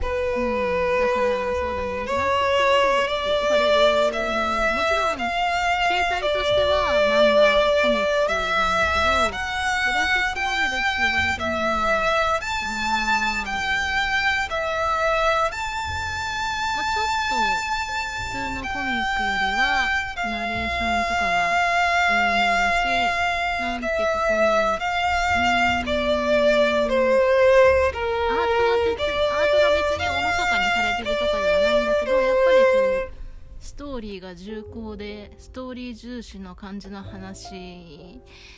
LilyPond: \new Staff \with { instrumentName = "violin" } { \time 4/4 \tempo 4 = 58 b'2 cis''4 d''4 | e''4 f''4 d''2 | e''4 fis''4 g''4 e''4 | a''4 g''4 e''4 a''4~ |
a''2 g''4. f''8~ | f''2. e''4 | f''4 d''4 c''4 ais'4 | d''4 f''4 d''4 c''4 | }